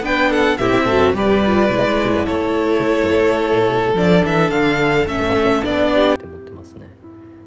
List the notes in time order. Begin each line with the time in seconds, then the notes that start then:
0.00 B3 D4 B4 G5
0.30 A4 F#5
0.57 C4 E4 G4 E5
0.84 F#4 A4
1.14 G3 G4 B4 D5
1.45 F4
1.70 G#3 E4
2.25 A3 A4 C#5
3.94 F3 D4 D5
4.24 E3 E5
4.50 D3 F5
5.06 A3 C#4 E5
5.63 B3 D4 D5
5.94 G4